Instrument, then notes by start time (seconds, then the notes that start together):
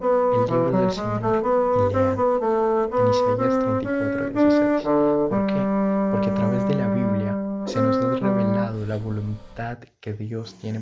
bassoon
0.00 B3
0.47 E3
0.71 F#3
0.95 G#3
1.21 A3
1.42 B3
1.93 C4
2.15 B3
2.40 A3
2.90 B3
3.37 C4
3.83 C#4
4.34 D4
4.83 D3
5.29 G3
7.72 C4
8.20 G3